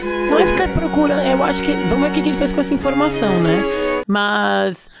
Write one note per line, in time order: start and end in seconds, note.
0.00 0.63 G#3
0.00 0.62 F4
0.00 0.62 B4
0.00 0.63 G#5
0.63 2.80 F#3
0.63 3.09 C#4
0.63 2.80 A#4
0.63 2.80 F#5
2.80 3.41 C#3
2.80 4.03 G#4
2.80 3.12 F5
3.09 3.40 D#4
3.09 3.43 D#5
3.41 3.72 C#4
3.41 3.71 E4
3.41 4.03 C#5
3.71 4.03 B3
3.71 4.02 D#4